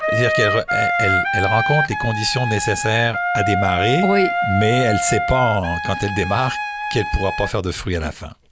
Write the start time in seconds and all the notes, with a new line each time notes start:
0.00 D#5
0.68 F5
1.24 G5
1.89 G#5
3.12 F5
5.62 G#5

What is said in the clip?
C'est-à-dire qu'elle re- elle, elle- elle rencontre les conditions nécessaires à démarrer, Oui, mais elle ne sait pas en- quand elle démarre qu'elle ne pourra pas faire de fruits à la fin.